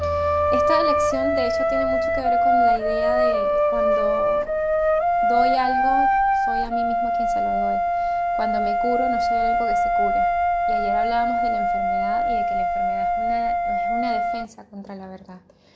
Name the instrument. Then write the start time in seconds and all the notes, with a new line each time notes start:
flute
0.00 D5
1.10 E5
2.22 F5
2.78 D#5
3.33 D5
4.44 D#5
4.99 F5
5.55 G5
6.69 F5